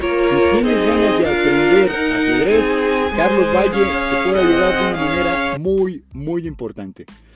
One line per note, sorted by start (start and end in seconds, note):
0.00 0.62 A#3
0.00 0.62 F4
0.00 0.63 A#4
0.00 0.62 C#5
0.62 1.22 C4
0.62 1.24 D#4
0.62 1.25 G#4
0.62 1.24 D#5
1.22 1.84 D4
1.22 1.86 F4
1.22 2.49 A#4
1.22 1.86 F5
1.85 2.47 D#4
1.85 3.08 D#4
1.85 2.46 F#5
2.46 3.11 C4
2.46 3.12 G#4
2.46 3.70 G#5
3.08 3.72 G#3
3.08 5.56 G#4
3.08 3.72 C5
3.71 4.34 C#4
3.71 4.34 C#5
3.71 4.33 F5
4.34 4.95 C4
4.34 4.96 D#5
4.34 4.93 F#5
4.93 5.57 C#4
4.93 5.57 C#5
4.93 5.55 F5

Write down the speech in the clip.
Si tienes ganas de aprender ajedrez, Carlos Valle te puede ayudar de una manera muy, muy importante.